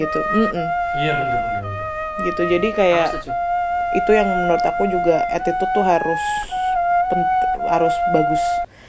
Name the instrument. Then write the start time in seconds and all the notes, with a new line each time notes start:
flute
0.00 D#5
0.54 F5
1.61 D#5
3.26 F5
5.38 F#5
5.90 G#5
6.49 F#5
6.75 F5
7.02 F#5
7.57 F5